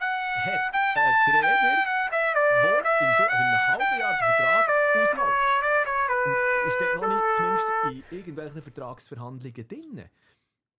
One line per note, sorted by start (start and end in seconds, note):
0.00 0.70 F#5
0.72 0.95 G5
0.95 1.42 A5
1.42 1.86 G5
1.86 2.09 F#5
2.11 2.34 E5
2.34 2.81 D5
2.84 3.28 E5
3.28 3.75 F#5
3.79 3.99 G5
3.99 4.21 F#5
4.21 4.67 E5
4.67 5.14 D5
5.16 5.61 C#5
5.61 5.85 D5
5.85 6.08 C#5
6.08 7.01 B4
7.01 7.95 A4